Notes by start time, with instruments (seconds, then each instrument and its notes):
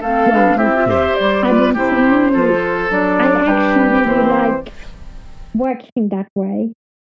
0.00 bassoon A3, clarinet C4, oboe A4, flute F5
0.31 bassoon B3, clarinet D4
0.55 bassoon C4, clarinet E4, oboe G4, flute E5
0.75 clarinet F4
0.86 clarinet G4, oboe C5
1.14 bassoon G3, flute D5
1.45 clarinet F4, oboe B4
1.73 bassoon C3, clarinet E4, oboe G4, flute C5
2.32 bassoon F3, clarinet F4, oboe A4
2.88 bassoon F#3, clarinet D4, flute D5
3.44 bassoon G3, oboe G4, flute B4
4.03 bassoon E3, clarinet C4, flute C5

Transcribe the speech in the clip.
way. Yeah. I mean, for me, I actually really like working that way.